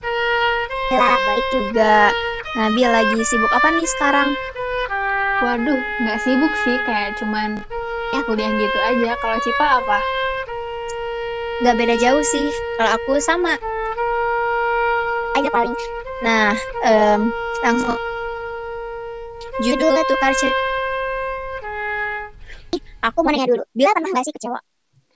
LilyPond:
\new Staff \with { instrumentName = "oboe" } { \time 4/4 \tempo 4 = 86 ais'4 c''4. ais'4 dis''8 | c''8 d''4 c''4 b'8 g'4 | gis'2. ais'4 | c''4 cis''4 c''4 ais'4~ |
ais'2.~ ais'8 a'8 | ais'2. c''4 | ais'1 | c''2. gis'4 | }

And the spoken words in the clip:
Bila baik juga. Nah, Bil lagi sibuk apa nih sekarang? Waduh, nggak sibuk sih, kayak cuman ya kuliah gitu aja. Kalau Cipa apa? Nggak beda jauh sih. Kalau aku sama aja paling. Nah, em, langsung judul tukar cerita. Aku mau nanya dulu, Bila pernah nggak sih kecewa?